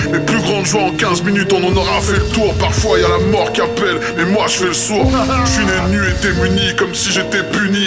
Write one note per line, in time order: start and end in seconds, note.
0.00 0.69 D3
0.69 1.05 D#3
1.08 1.43 F3
1.43 2.13 G3
2.13 2.84 G#3
2.85 3.55 A3
3.55 4.96 A#3
4.97 5.64 C4
5.64 6.34 C#4
6.34 7.05 A#3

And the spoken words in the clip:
Mes plus grandes joies en 15 minutes, on en aura fait le tour. Parfois y a la mort qui appelle, mais moi je fais le sourd. Je suis né nu et démuni, comme si j'étais puni.